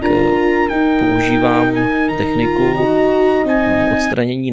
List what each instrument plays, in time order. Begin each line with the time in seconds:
0.00 tuba D4, viola F4, horn A#4, trumpet A#5
0.68 viola D#4, tuba D#4, trumpet G5
1.74 trumpet G#5
2.08 tuba D#3, trumpet A#5
2.41 viola F4
2.74 tuba D#4, viola F#4, horn D#5
3.44 tuba C4, viola D#4, trumpet G#5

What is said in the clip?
eh, používám techniku eh, odstranění